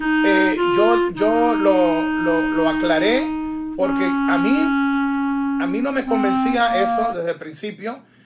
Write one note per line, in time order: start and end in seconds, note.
0.00 0.55 D#4
0.55 1.11 F4
1.14 3.79 D#4
3.79 6.03 C#4
6.03 6.57 C4
6.57 7.13 A#3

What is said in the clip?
Eh, yo yo lo, lo, aclaré porque a mí, a mí no me convencía eso desde el principio